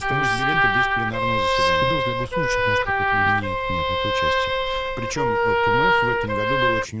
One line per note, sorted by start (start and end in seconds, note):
0.00 1.12 G4
1.12 2.26 C5
2.31 2.85 B4
2.85 3.42 G4
3.42 5.13 C5
5.16 6.28 A#4
6.28 6.85 C5